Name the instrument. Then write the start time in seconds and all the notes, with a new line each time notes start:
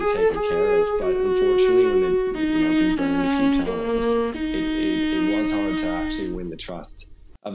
viola
0.00 G#4
0.17 A4
0.35 G#4
1.01 F#4
2.34 D#4
2.97 C#4
3.66 A#3
4.34 D#4